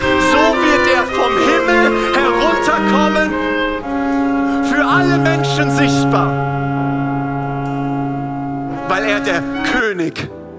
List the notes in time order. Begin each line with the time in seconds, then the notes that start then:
0.00 C4 D#4 G4 C5
0.29 A4
0.51 F4 B4 D5
1.07 G4 C5 D#5
1.36 A#3
1.63 A3 F4 F5
1.91 D#5
2.18 A#3 A#4 C#5
2.47 G#3
2.71 G3 D#4 D#5
3.24 G#3 G#4
3.31 C5
3.81 C#4 F5
4.90 C#3
8.73 C#4
9.53 D#4 F#5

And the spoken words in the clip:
so wird er vom Himmel herunterkommen, für alle Menschen sichtbar, weil er der König